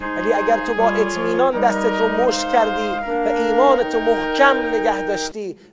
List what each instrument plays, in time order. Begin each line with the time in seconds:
0.00 bassoon G#3, clarinet D#4, oboe G#4, flute C5
0.76 bassoon G3, clarinet F4, flute C#5
1.12 bassoon F3
1.50 bassoon G3, clarinet D#4, oboe A#4, flute D#5
2.27 bassoon G#3, oboe C5, flute F5
3.01 bassoon A#3, clarinet D4, oboe A#4
3.78 bassoon D#3, clarinet D#4, flute G5